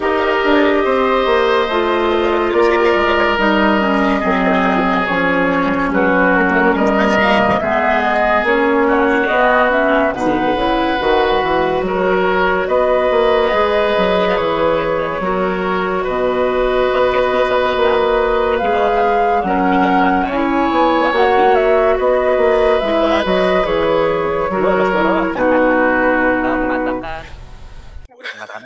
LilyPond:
<<
  \new Staff \with { instrumentName = "flute" } { \time 4/4 \tempo 4 = 71 dis''2. d''4 | dis''2 cis''4 b'8 ais'8 | dis''4 e''8 dis''8 cis''4 dis''8 e''8 | fis''2 cis''4 dis''4~ |
dis''4 cis''2 dis''4~ | dis''2 f''4 fis''4 | gis''4 fis''8 e''8 dis''4 e''8 dis''8 | cis''2 b'2 | }
  \new Staff \with { instrumentName = "oboe" } { \time 4/4 ais'4 c''2 ais'4~ | ais'4 gis'2 fis'4 | ais'4 gis'4. fis'4. | b'2 ais'4 b'4~ |
b'2 ais'4 b'4~ | b'2. ais'4 | cis''2 b'2~ | b'4 ais'4 fis'2 | }
  \new Staff \with { instrumentName = "clarinet" } { \time 4/4 g'2 f'2 | dis'8 cis'8 c'4 cis'2~ | cis'8 ais8 b4 cis'4 b8 cis'8 | dis'8 e'8 fis'2. |
gis'2 fis'2~ | fis'2 gis'4 cis'4 | e'4 fis'2 e'8 fis'8 | gis'4 fis'8 e'8 dis'2 | }
  \new Staff \with { instrumentName = "bassoon" } { \time 4/4 dis'8 d'8 c'8 ais8 a4 ais8 gis8 | g4 fis4 f4 fis4 | g4 gis4 ais4 b4 | b,8 cis8 dis8 e8 fis4 b8 ais8 |
gis8 fis8 e4 fis4 b,4 | b4 ais4 gis4 fis4 | cis'8 b8 ais4 b8 ais8 gis8 fis8 | e4 fis4 b,2 | }
>>